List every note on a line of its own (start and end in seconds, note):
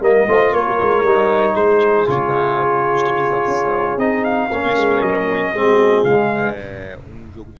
0.00 0.26 G3
0.00 0.28 A#3
0.00 0.26 A#4
0.00 0.54 D#5
0.27 0.53 A3
0.27 1.05 F4
0.27 0.52 C5
0.52 0.78 A#3
0.52 1.54 A#4
0.52 1.55 C#5
0.81 1.03 G#3
1.03 1.54 G3
1.03 2.06 D#4
1.54 2.06 G#3
1.54 4.49 G#4
1.54 2.07 C5
2.06 3.47 C#3
2.06 3.99 F4
2.06 3.98 C#5
3.47 3.97 C#4
3.97 4.48 C4
3.97 4.50 D#4
3.97 4.24 D#5
4.24 5.01 F5
4.51 4.76 A#3
4.51 5.55 C#4
4.51 5.52 A#4
4.76 5.01 G#3
5.01 5.52 F#3
5.01 6.04 D#5
5.52 6.03 G#3
5.52 6.06 C4
5.52 6.54 G#4
6.03 6.55 C#3
6.03 6.57 G#3
6.03 6.55 F5